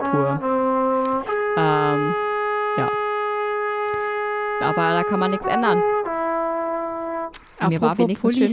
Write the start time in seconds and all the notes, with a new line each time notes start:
0.00 C#4
0.40 C4
1.26 G#4
5.43 F#4
5.64 G#4
6.05 E4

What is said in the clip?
pur. Ähm, ja. Aber da kann man nichts ändern. Apropos Mir war wenigstens Pullis,